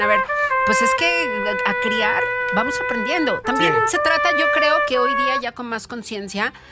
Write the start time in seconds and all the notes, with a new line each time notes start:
0.00 C5
0.27 D5
0.49 C5
0.98 B4
3.44 A4
3.94 D5
4.93 C#5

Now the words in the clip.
A ver, pues es que a criar vamos aprendiendo. También Sí. se trata, yo creo que hoy día ya con más conciencia,